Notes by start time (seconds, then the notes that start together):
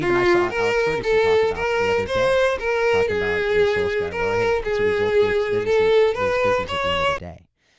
0.01 F4
0.50 A#4
1.03 A4
1.54 A#4
2.07 C5
2.59 A#4
3.08 G#4
4.11 A#4
4.64 G#4
5.65 A4
6.14 B4
6.67 C#5